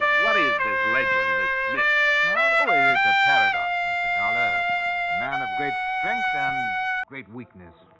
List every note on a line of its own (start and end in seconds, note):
0.00 0.59 D5
0.59 1.76 C5
1.76 2.35 D5
2.36 2.65 E5
2.66 2.95 F5
2.95 3.53 G5
3.53 5.29 F5
5.31 7.03 F#5